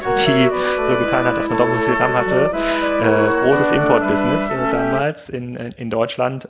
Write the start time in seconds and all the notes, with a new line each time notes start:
0.00 A#3 F#4 C#5 F#5
0.25 E5
0.49 B3 B4 D5
0.76 A3
0.99 G#3 E4
1.48 A3 A4 C#5
2.02 G#3 F#4
2.25 F#3 D5
2.50 G#3 E4 B4 E5
2.80 D5
3.02 A#3 F#4 C#5
3.50 B3 D4 D5
3.75 A3
4.00 G3 B4 E5
4.48 A3 C#4 A4
4.76 G4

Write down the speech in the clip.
die so getan hat, dass man doppelt so viel RAM hatte. Äh, großes Import-Business äh, damals in, in Deutschland.